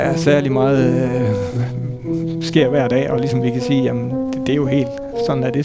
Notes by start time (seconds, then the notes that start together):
0.01 E3
0.25 F#3
0.48 G#3
0.76 E3
1.03 B3
1.52 B2
2.04 E3
2.56 B3
3.09 A#3
3.58 B3
4.10 C4
4.64 C#4
5.13 A#3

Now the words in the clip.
er særlig meget øh, sker hver dag, og ligesom vi kan sige, jamen det, det er jo helt, sådan er det